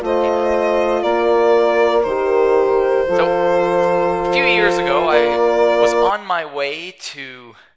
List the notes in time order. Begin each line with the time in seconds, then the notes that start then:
0.00 A3 F4 C5 D#5
1.01 A#3 A#4 D5
2.03 D#3 G4 C5
3.07 F3 F4 A4
5.09 A#3 A#4 D5